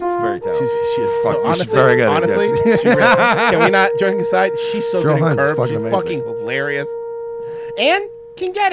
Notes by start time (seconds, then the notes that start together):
0.00 F4
0.41 A#4
1.67 A4
2.05 A#4
2.91 C5
3.30 A#4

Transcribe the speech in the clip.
very talented. She's, she is Fuck, no, honestly, she's very good. Honestly, she really- can we not joking aside? She's so Joe good in Hunt's curb. fucking She's amazing. fucking hilarious, and can get